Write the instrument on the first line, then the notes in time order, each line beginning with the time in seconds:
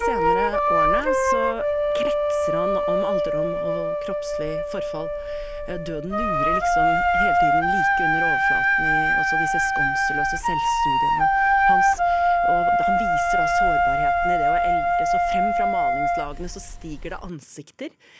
flute
0.00 A#4
0.51 D5
1.04 C5
1.53 D5
6.09 D#5
6.60 F5
7.61 G5
10.42 A#5
11.19 G5
11.97 F5